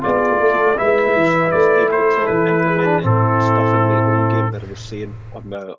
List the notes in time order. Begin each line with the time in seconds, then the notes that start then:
0.00 B3 F4 G#4 D5
0.39 A3 A4
0.76 G#3 E4 B4 E5
1.15 E3
1.51 A3 D5
1.91 A4 C5
2.26 E3 B4
2.66 G#4
2.84 D4
3.02 A2 C4 E4 A4